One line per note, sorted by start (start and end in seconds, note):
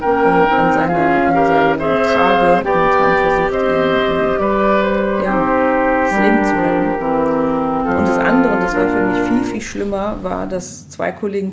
0.00 0.48 A#3
0.00 0.46 C#4
0.00 0.87 A#4
0.00 0.87 G5
0.46 0.91 C4
0.46 0.89 D#4
0.87 1.78 C#4
0.87 1.32 F4
0.87 1.31 G#4
0.87 1.74 F5
1.32 1.76 G4
1.32 1.77 A#4
1.78 2.64 C4
1.78 2.63 G#4
1.78 2.64 C5
1.78 2.17 E5
2.17 2.60 F5
2.63 3.49 B3
2.63 5.24 G4
2.63 3.51 D5
2.63 3.51 G5
3.49 4.36 C4
3.49 4.39 C5
3.49 4.38 D#5
4.38 5.25 G3
4.38 5.24 B4
4.38 4.82 D5
4.82 6.12 C5
5.24 6.10 C4
5.24 6.13 D#4
5.24 7.84 G4
6.10 6.53 G3
6.10 6.98 D4
6.10 7.83 A#4
6.54 6.97 F3
6.98 7.85 E3
6.98 8.68 C4
7.83 8.74 F3
7.83 9.58 F4
7.83 8.70 A4
8.68 9.61 A#2
8.68 9.55 D4
8.68 9.60 A#4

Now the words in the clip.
äh, an, seine, an seine Trage und haben versucht, ihn äh, ja, das Leben zu retten. Und das andere, und das war für mich viel, viel schlimmer, war, dass zwei Kollegen